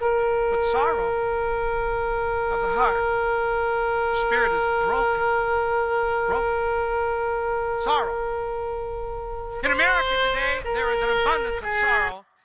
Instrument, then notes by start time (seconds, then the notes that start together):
oboe
0.00 A#4
9.64 C5
10.64 A#4
11.63 G#4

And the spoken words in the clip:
But sorrow of the heart, the spirit is broken broken. Sorrow. In America today, there is an abundance of sorrow